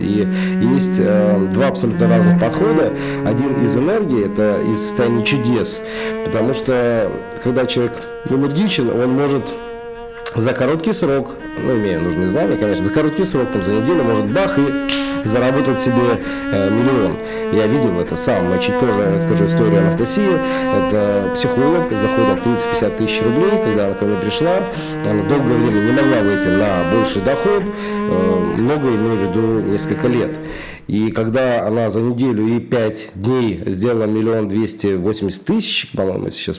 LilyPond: \new Staff \with { instrumentName = "cello" } { \time 4/4 \tempo 4 = 63 fis2 f8 dis8 cis4 | gis2 a4 ais4~ | ais1 | dis'2 c'4 cis'4 |
c'4 cis'4 a4 b4 | e4 c'4 b4 c'8 ais8 | a4 ais4 dis4 dis'8 d'8 | c'8 ais8 gis4 ais4 dis4 | }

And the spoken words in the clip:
И есть э, два абсолютно разных подхода. Один из энергии, это из состояния чудес. Потому что, когда человек энергичен, он может за короткий срок, ну, имея нужные знания, конечно, за короткий срок, там, за неделю, может бах и заработать себе э, миллион. Я видел это сам. Чуть позже расскажу историю Анастасии. Это психолог с доходом в 30-50 тысяч рублей. Когда она ко мне пришла, она долгое время не могла выйти на больший доход. Э, много имею в виду несколько лет. И когда она за неделю и 5 дней сделала миллион двести восемьдесят тысяч, по-моему, сейчас